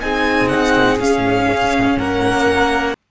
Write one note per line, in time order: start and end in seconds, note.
0.00 0.99 C4
0.00 0.98 D#4
0.00 1.98 G#4
0.00 0.48 G#5
0.48 0.97 F#5
0.99 1.97 C#4
0.99 2.94 C#4
0.99 1.98 F5
1.98 2.94 A#3
1.98 2.94 A#4
1.98 2.94 F#5